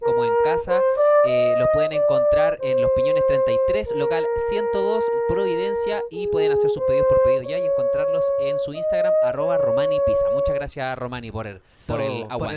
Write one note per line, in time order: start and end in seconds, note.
0.01 0.66 A#4
0.67 0.96 C5
0.96 1.26 D5
1.26 1.91 D#5
1.92 2.56 D5
2.59 3.86 C5
3.86 6.11 A#4
6.12 6.77 G#4
6.77 7.41 C5
7.43 8.72 C#5
8.74 9.35 D#5
9.35 10.64 C#5